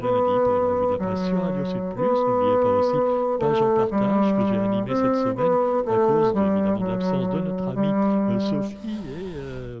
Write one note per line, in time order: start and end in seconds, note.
0.00 0.97 B3
0.99 1.95 F#3
1.95 3.39 B3
3.39 3.87 A3
3.91 4.87 G3
4.87 5.35 C4
5.35 5.83 B3
5.85 6.33 A3
6.33 6.78 G3
6.78 7.74 F#3
7.74 8.71 G3